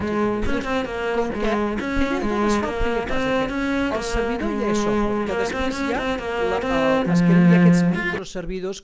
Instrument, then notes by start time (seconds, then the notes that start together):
cello
0.00 G#3
0.45 C#4
0.64 C4
0.85 A#3
1.34 G#3
1.79 C#4
2.21 G#3
2.63 A#3
3.09 C4
3.49 C#4
3.95 A#3
4.41 G#3
5.27 A#3
5.52 C4
5.71 C#4
5.98 C4
6.18 A#3
6.62 C4
7.05 F3
7.94 F4